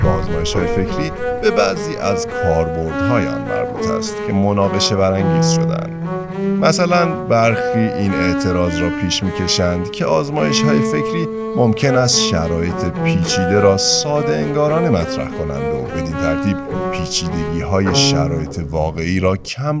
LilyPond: \new Staff \with { instrumentName = "double bass" } { \time 4/4 \tempo 4 = 104 fis8 gis8 ais8 fis8 b8 ais8 gis8 ais8 | b4 cis'4 b8 a8 gis4 | fis4 e4. fis8 g4 | fis4 b4 cis'4 d'4 |
gis2 a2~ | a8 b8 a8 gis8 fis8 e8 b4~ | b8 ais8 gis8 ais8 c'8 gis8 ais8 c'8 | cis'4 fis4 gis4 cis4 | }